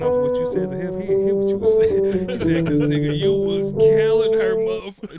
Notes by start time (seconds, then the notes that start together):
0.00 B3
0.53 F#3
1.06 G3
1.61 A3
1.89 G3
2.13 F#3
2.40 E3
2.66 D3
3.20 G3
3.75 A3